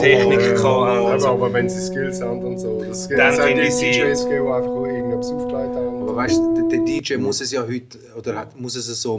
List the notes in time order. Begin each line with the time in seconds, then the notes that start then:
0.00 G3
1.57 F#3
3.13 B3
6.27 E4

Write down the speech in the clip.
Technik nochmal, kann. also- Aber, aber wenn sie Skills haben und so, das Dann finde die ich sie- DJs, gegeben, die einfach irgendetwas aufgelegt haben. Aber weißt du, der, der DJ muss es ja heute, oder hat, muss es so